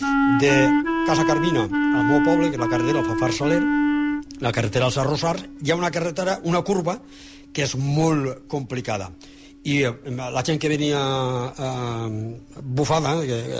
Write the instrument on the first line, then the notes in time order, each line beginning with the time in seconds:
clarinet
0.00 C#4
0.45 D4
0.83 E4
1.69 D4
2.54 E4
3.38 D4
4.22 C#4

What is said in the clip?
de Casa Carmina al meu poble, que és la carretera el Fafar Saler, la carretera als Arrossars, hi ha una carretera, una curva, que és molt complicada. I eh, la gent que venia eh, bufada, que